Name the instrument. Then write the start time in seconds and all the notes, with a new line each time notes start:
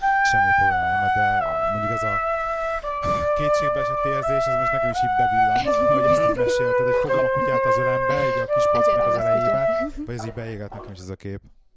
flute
0.00 G5
0.70 F#5
1.40 E5
2.82 D5
4.22 E5
4.93 F#5
5.64 D5
6.36 B4
7.07 C5
8.47 D5
9.18 E5